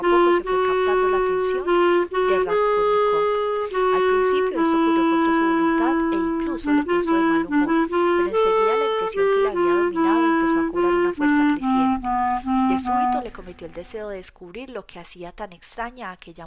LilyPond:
\new Staff \with { instrumentName = "clarinet" } { \time 4/4 \tempo 4 = 145 f'4 fis'2. | f'4 fis'4 gis'2~ | gis'4 fis'2 e'4~ | e'1 |
d'8 f'8 e'4 d'8 e'8 f'4 | a'2 g'4 f'4 | e'2 f'4 d'4 | c'4 b4 c'4 b4 | }